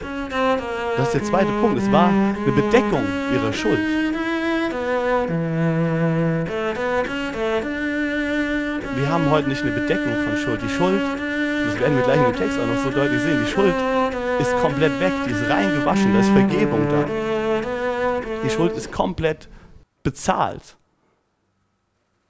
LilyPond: \new Staff \with { instrumentName = "cello" } { \time 4/4 \tempo 4 = 102 cis'8 c'8 ais4 gis4 g4 | gis4 cis'4 dis'4 e'4 | b4 e2 a8 b8 | cis'8 a8 d'2 cis'4 |
d'2 cis'4 d'4 | b4 cis'4 d'4 c'4 | b4 cis'4 d'4 g4 | d4 a4 b4 a4 | }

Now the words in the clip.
Das ist der zweite Punkt. Es war eine Bedeckung ihrer Schuld. Wir haben heute nicht eine Bedeckung von Schuld. Die Schuld, und das werden wir gleich in dem Text auch noch so deutlich sehen, die Schuld ist komplett weg, die ist rein gewaschen, da ist Vergebung da. Die Schuld ist komplett bezahlt.